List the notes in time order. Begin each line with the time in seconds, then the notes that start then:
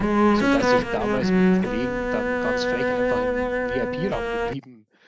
0.00 G#3
0.40 C#4
0.61 B3
0.82 A#3
1.00 G#3
1.22 F#3
1.65 B3
4.11 A#3